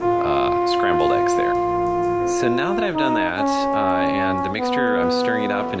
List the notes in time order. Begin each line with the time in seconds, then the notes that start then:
0.00 F4
2.90 D#4
3.32 C#4
4.55 B3